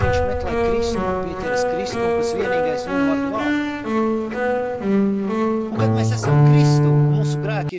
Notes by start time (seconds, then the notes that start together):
0.00 B3
0.47 A#3
0.94 F#3
1.42 B3
1.92 A#3
2.43 B3
2.86 C#4
3.38 D4
3.84 A3
4.33 B3
4.80 G3
5.28 A3
5.76 A2
6.25 D3